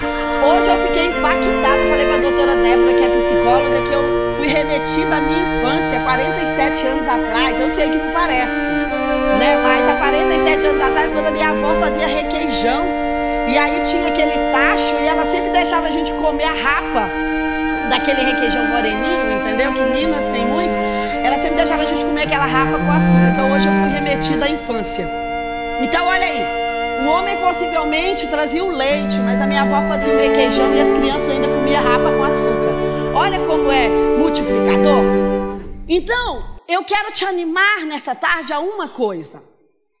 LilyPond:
<<
  \new Staff \with { instrumentName = "violin" } { \time 4/4 \tempo 4 = 54 f''4. dis''8 d''2 | g''2~ g''8 f''8 g''4~ | g''2~ g''8 f''4.~ | f''2. g''4~ |
g''2 f''2 | g''2 f''2~ | f''2 e''2 | d''2 a'4 b'4 | }
  \new Staff \with { instrumentName = "violin" } { \time 4/4 ais'4 c''4 ais'2~ | ais'1 | d''4 g'4 c''4 ais'4~ | ais'1~ |
ais'4 c''2 ais'4~ | ais'1~ | ais'2. a'8 g'8 | fis'2. g'4 | }
  \new Staff \with { instrumentName = "viola" } { \time 4/4 d'4 c'8 f'2~ f'8 | dis'1 | d'4 dis'2 d'4~ | d'2. dis'4~ |
dis'2. d'4 | dis'2 d'2~ | d'2. cis'4 | a2 d'2 | }
  \new Staff \with { instrumentName = "cello" } { \time 4/4 ais4 a4 ais4 ais,4 | dis2 dis'4. d'8 | c'8 b8 c'8 ais8 gis4 ais4~ | ais2. dis'4 |
d'4 c'4 gis4 ais4 | dis8 f8 g8 dis8 ais2~ | ais2 g4 a4 | d2. g4 | }
>>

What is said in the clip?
Hoje eu fiquei impactada, falei para a doutora Débora, que é psicóloga, que eu fui remetida à minha infância, 47 anos atrás. Eu sei que não parece, né? Mas há 47 anos atrás, quando a minha avó fazia requeijão, e aí tinha aquele tacho, e ela sempre deixava a gente comer a rapa daquele requeijão moreninho, entendeu? Que Minas tem muito. Ela sempre deixava a gente comer aquela rapa com açúcar. Então hoje eu fui remetida à infância. Então olha aí. O homem possivelmente trazia o leite, mas a minha avó fazia o requeijão e as crianças ainda comiam rapa com açúcar. Olha como é multiplicador. Então, eu quero te animar nessa tarde a uma coisa.